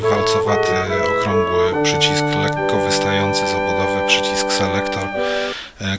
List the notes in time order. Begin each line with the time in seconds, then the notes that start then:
0.00 A3 E4 A4 C#5
0.44 G#3 F#4 D#5
0.66 F#3
0.84 G#3 E4 B4 E5
1.26 A3 A4 C#5
1.72 D3 D4 F#5
2.55 G3 B4 G5
5.10 B3 G4 D5